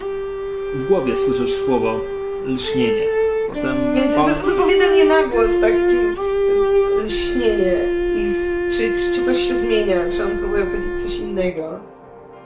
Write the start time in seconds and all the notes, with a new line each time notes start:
0.00 G4
2.63 A4
3.54 D4
4.40 G4
5.32 F4
6.16 G4
7.08 F4